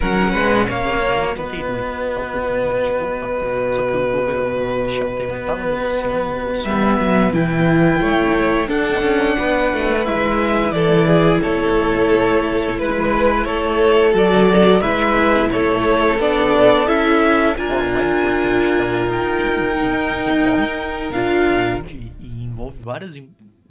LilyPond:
<<
  \new Staff \with { instrumentName = "violin" } { \time 4/4 \tempo 4 = 88 fis''4 f''4 dis''2~ | dis''1~ | dis''4.~ dis''16 e''4 g''4~ g''16~ | g''8. fis''2 e''4 d''16~ |
d''8. cis''2 b'4 cis''16~ | cis''8. d''4 e''4 cis''4 d''16~ | d''8. e''4 gis''2~ gis''16 | g''2. f''4 | }
  \new Staff \with { instrumentName = "violin" } { \time 4/4 ais'8 b'8 cis''4 b'2~ | b'1~ | b'2.~ b'8. cis''16~ | cis''8. a'4 b'2 a'16~ |
a'16 gis'8 a'2 b'4 a'16~ | a'4.~ a'16 b'4 a'4~ a'16~ | a'4.~ a'16 ais'2~ ais'16~ | ais'1 | }
  \new Staff \with { instrumentName = "viola" } { \time 4/4 cis'4. fis'2~ fis'8~ | fis'1~ | fis'4.~ fis'16 b4 e'4~ e'16~ | e'8. d'2 e'4~ e'16~ |
e'1~ | e'8. fis'4 e'2 d'16~ | d'8. e'4 f'2~ f'16~ | f'4 dis'2 f'4 | }
  \new Staff \with { instrumentName = "cello" } { \time 4/4 fis8 gis8 ais4 b2~ | b4 b,2~ b,8. b16~ | b4.~ b16 g8 fis8 e4 a16~ | a8. d'8 cis'8 b8 a8 gis4 e16~ |
e8. a2 gis4 a16~ | a8. fis4 gis4 a4 b16~ | b8. cis'4 d'2~ d'16 | dis'2. d'4 | }
>>